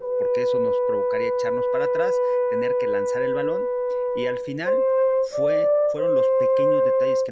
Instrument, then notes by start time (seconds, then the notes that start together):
horn
0.00 B4
4.63 C5
5.31 D5
5.96 C5